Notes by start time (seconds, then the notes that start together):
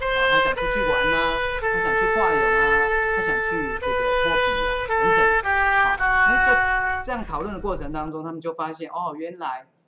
0.00 C5
0.56 B4
1.62 A4
3.81 B4
4.88 A4
5.43 G4
5.98 F#4